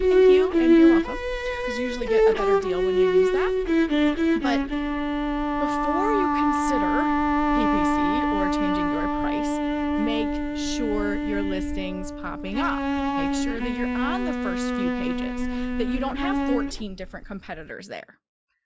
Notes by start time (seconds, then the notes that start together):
0.00 F#4
0.52 E4
1.04 B4
2.07 A4
2.37 G4
2.61 F#4
3.66 E4
3.89 D4
4.16 E4
4.41 C#4
4.70 D4
12.52 C#4
13.59 B3
16.16 C#4